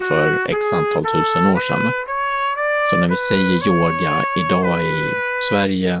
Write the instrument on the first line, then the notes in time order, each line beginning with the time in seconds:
trumpet
0.00 F#4
0.51 G#4
1.03 A4
1.54 B4
2.07 C#5
2.55 D5
3.09 B4
3.60 C#5
4.62 B4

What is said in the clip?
för x antal tusen år sedan. Så när vi säger yoga idag i Sverige